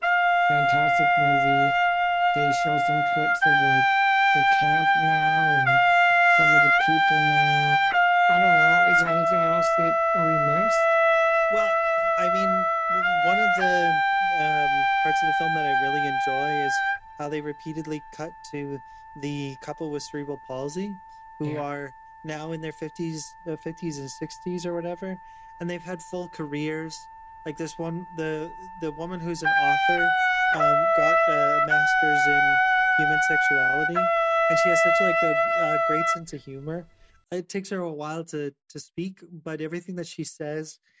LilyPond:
\new Staff \with { instrumentName = "trumpet" } { \time 4/4 \tempo 4 = 53 f''2. g''4~ | g''4 f''4 g''4 f''4 | e''2.~ e''8 f''8 | g''2. a''4~ |
a''1~ | a''1~ | a''2 g''8 fis''8 e''4 | fis''2 e''2 | }